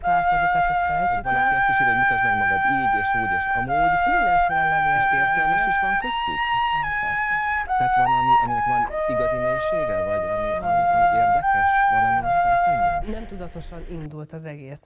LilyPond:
\new Staff \with { instrumentName = "flute" } { \time 4/4 \tempo 4 = 147 f''2. g''4~ | g''1~ | g''4 f''2 g''4~ | g''2~ g''8. ais''4~ ais''16~ |
ais''8. gis''2 fis''4 ais''16~ | ais''8. gis''4 dis''2~ dis''16~ | dis''2 f''2 | g''2 f''2 | }